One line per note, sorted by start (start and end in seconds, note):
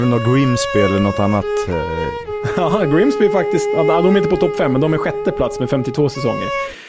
0.00 1.40 C#5
1.40 1.68 G#4
1.71 2.24 A#4
2.24 6.14 G#4
6.14 6.70 C#5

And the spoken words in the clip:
väl något Grimsby eller något annat. Eh... Ja, Grimsby faktiskt, de är inte på topp 5, men de är sjätte plats med 52 säsonger.